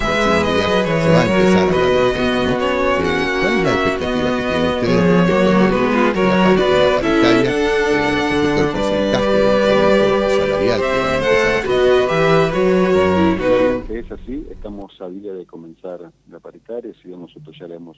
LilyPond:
<<
  \new Staff \with { instrumentName = "violin" } { \time 4/4 \tempo 4 = 139 e''4 dis''4 cis''2 | dis''2 cis''4 fis''4~ | fis''8 e''8. dis''2 cis''8.~ | cis''4~ cis''16 b'4 cis''4 d''8.~ |
d''16 e''4 fis''2~ fis''8.~ | fis''16 d''2.~ d''8.~ | d''4 e''4 fis''4 dis''4 | e''4 cis''2 b'4 | }
  \new Staff \with { instrumentName = "violin" } { \time 4/4 b'2. ais'4 | b'4 fis'2.~ | fis'2.~ fis'16 gis'8.~ | gis'16 fis'4. f'8 ais'4 b'8.~ |
b'16 a'2.~ a'8.~ | a'16 b'2.~ b'8.~ | b'4 c''2 b'4~ | b'2 ais'4 fis'4 | }
  \new Staff \with { instrumentName = "viola" } { \time 4/4 gis'2. fis'4~ | fis'4 b4 cis'2~ | cis'4~ cis'16 b2~ b8.~ | b16 ais4 b4 fis'4.~ fis'16~ |
fis'16 e'4 d'2~ d'8.~ | d'4~ d'16 g'2~ g'8.~ | g'2 a'4 fis'4 | g'4 fis'4. e'8 dis'4 | }
  \new Staff \with { instrumentName = "cello" } { \time 4/4 gis4. fis8 e4 fis4 | b,4 b2 ais4~ | ais4~ ais16 b2 f8.~ | f16 fis4 gis4 fis4 b8.~ |
b16 cis'4 d'2 d8.~ | d16 g2.~ g8.~ | g4 c'4 a4 b4 | e4 fis4 fis,4 b,4 | }
>>